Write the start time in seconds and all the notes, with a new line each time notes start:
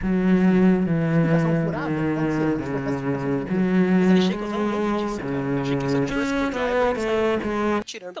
0.02 F#3
0.85 E3
1.74 D#3
2.59 C#3
3.49 F#3
4.31 G#3
5.22 C#3
6.09 C#4
6.52 B3
6.95 A3
7.43 G#3